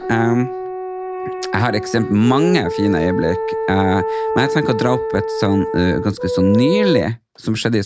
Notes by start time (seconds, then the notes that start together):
0.00 F#4
2.21 G#4
2.63 A4
6.18 B4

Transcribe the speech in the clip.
Um, jeg har eksempel mange fine øyeblikk, eh, men jeg tenker å dra opp et sånn uh, ganske sånn nylig, som skjedde i